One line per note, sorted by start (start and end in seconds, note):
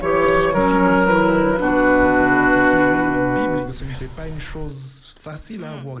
0.00 0.53 E3
0.00 0.54 G4
0.00 1.05 C#5
0.00 0.53 C#5
0.53 1.59 F#3
0.53 1.07 C#4
0.53 1.58 A#4
1.05 1.57 E4
1.05 3.68 B4
1.57 3.70 B2
1.57 3.67 D4
1.57 3.72 F#4